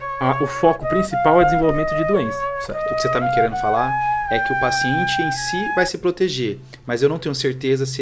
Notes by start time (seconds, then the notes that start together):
0.00 C#5
0.81 D#5
1.10 F5
1.62 D#5
2.13 C#5
2.71 D#5
3.21 F5
3.50 F#5
3.75 G#5
4.27 G5
5.34 G#5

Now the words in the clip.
a- o foco principal é desenvolvimento de doença. Certo. O que você está me querendo falar é que o paciente em si vai se proteger, mas eu não tenho certeza se